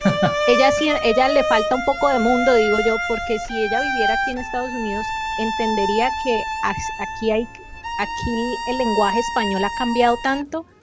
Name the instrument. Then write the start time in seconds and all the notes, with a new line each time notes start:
violin
0.00 D5
0.88 D#5
1.73 F5
3.48 G5
4.36 A5
7.83 A#5